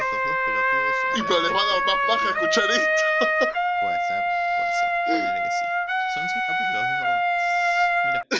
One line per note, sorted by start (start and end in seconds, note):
0.00 1.18 C5
1.18 2.34 C#5
2.34 3.51 D#5
3.54 5.87 F5
5.87 7.03 F#5
7.03 8.21 F5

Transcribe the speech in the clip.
estos dos pelotudos. Y pero les va a dar más paja escuchar esto. Puede ser, puede ser. Ponele que sí. Son seis capítulos, es verdad. Mira.